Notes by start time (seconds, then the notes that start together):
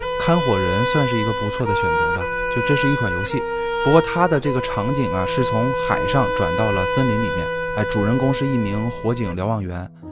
0.00 B4
1.64 A#4
2.19 B4
3.29 A#4
4.43 B4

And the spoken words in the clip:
看火人算是一个不错的选择吧。就这是一款游戏，不过它的这个场景啊，是从海上转到了森林里面。哎，主人公是一名火警瞭望员。